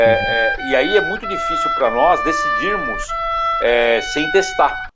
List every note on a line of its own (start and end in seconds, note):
0.00 0.58 G5
0.58 1.19 F#5
1.22 1.83 E5
1.84 3.06 D5
3.08 3.65 E5
3.65 4.88 F#5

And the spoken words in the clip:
é, e aí é muito difícil para nós decidirmos é, sem testar.